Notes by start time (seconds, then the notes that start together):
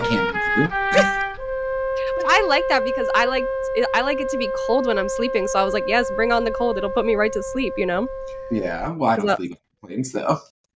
0.00 A#4
0.33 G#4
0.70 G4
1.38 C5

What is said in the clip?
Can't with you. But I like that because I like I like it to be cold when I'm sleeping. So I was like, yes, bring on the cold. It'll put me right to sleep. You know. Yeah, well, I don't sleep on planes though.